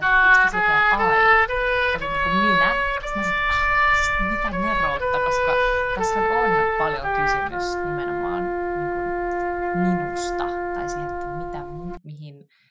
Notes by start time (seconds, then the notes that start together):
0.01 F#4
0.52 G#4
0.98 A4
1.48 B4
2.00 C#5
3.02 D5
4.51 C#5
5.00 B4
5.98 A4
7.03 G4
7.50 F4